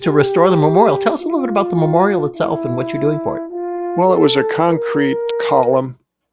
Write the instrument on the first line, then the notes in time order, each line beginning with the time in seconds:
horn
0.00 G4
1.19 F4
2.34 E4
3.49 F4
4.05 A4
4.67 A#4